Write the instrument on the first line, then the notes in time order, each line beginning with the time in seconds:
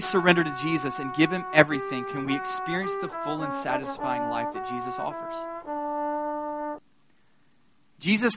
trombone
0.01 F#4
1.70 G4
2.27 F#4
2.81 G4
3.11 E4
3.38 C#4
3.67 D4
3.82 C#4
3.99 D4
4.54 F#4
5.08 E4
5.65 D4